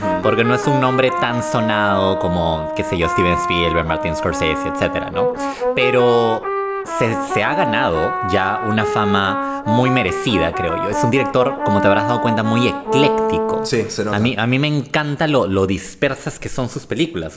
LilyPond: \new Staff \with { instrumentName = "trombone" } { \time 4/4 \tempo 4 = 140 dis'8 g'8 gis'8 d'8 g'8 f'8 dis'4~ | dis'2. f'4~ | f'4 dis'4 cis'2 | b8 cis'8 b8 gis'8 fis'4 g'4 |
e'8 cis'8 fis'16 e'16 d'4 fis'4.~ | fis'8 gis'4 cis'4 d'8 fis'8 g'8 | cis'8 fis'8 e'8 d'8 cis'8 b16 cis'16 d'4~ | d'4 cis'4 a2 | }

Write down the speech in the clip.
Porque no es un nombre tan sonado como, qué sé yo, Steven Spielberg, Martin Scorsese, etc., ¿no? Pero se, se ha ganado ya una fama muy merecida, creo yo. Es un director, como te habrás dado cuenta, muy ecléctico. Sí, se nota. A mí, a mí me encanta lo, lo dispersas que son sus películas.